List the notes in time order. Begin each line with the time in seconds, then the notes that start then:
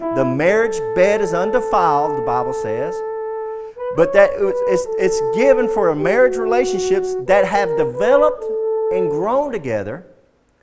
0.00 E4
0.46 A4
3.76 B4
3.95 C#5
4.42 B4
4.85 A4
5.97 G4
6.18 F#4
7.26 B4
7.53 A#4
7.93 B4
8.38 A4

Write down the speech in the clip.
The marriage bed is undefiled, the Bible says. But that it's, it's given for marriage relationships that have developed and grown together